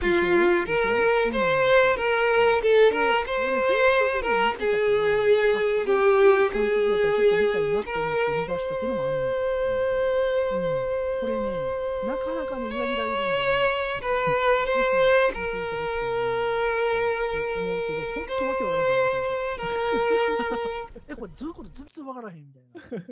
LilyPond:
\new Staff \with { instrumentName = "violin" } { \time 4/4 \tempo 4 = 92 f'4 ais'4 c''4 ais'4 | a'8 ais'8 c''4. ais'8 gis'4~ | gis'4 g'4 gis'2 | ais'4 c''2.~ |
c''2.~ c''8 cis''8~ | cis''4. b'4 c''4 ais'8~ | ais'1 | c''2 ais'2 | }